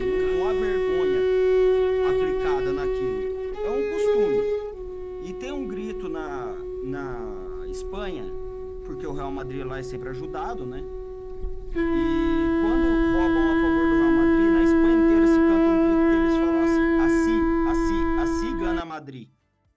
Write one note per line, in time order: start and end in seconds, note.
0.00 3.51 F#4
3.53 4.71 G#4
4.71 11.75 F#4
11.75 18.80 E4